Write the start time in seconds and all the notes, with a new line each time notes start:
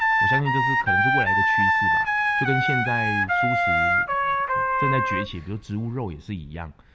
0.00 A5
0.44 A#5
0.85 G5
1.25 A5
2.05 G#5
2.45 F#5
2.85 G#5
3.28 F5
4.07 C#5
4.48 C5